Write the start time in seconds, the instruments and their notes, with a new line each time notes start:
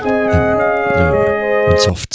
0.00 tuba C4, trombone G#4, horn D#5, trumpet G#5
0.28 trumpet F#5
0.54 tuba C#4, trumpet F5
0.84 horn C#5
1.11 tuba G#3, trumpet D#5
1.39 horn C5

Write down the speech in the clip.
Ähm, äh, und Soft